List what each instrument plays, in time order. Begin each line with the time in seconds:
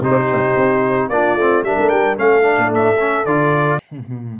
0.00 tuba C3, trombone D#4, horn G4, trumpet C5
0.56 tuba C4
1.08 tuba A#3, trombone D4, horn F4, trumpet D5
1.35 tuba A3, trombone C4
1.63 tuba G3, trombone D4, horn A#4, trumpet E5
1.78 tuba A3
1.88 tuba G3, trumpet G5
2.16 tuba A3, trombone C#4, horn A4, trumpet F5
2.42 trombone D4
2.74 trumpet E5
2.99 trombone C#4
3.25 tuba D3, trombone F4, trumpet D5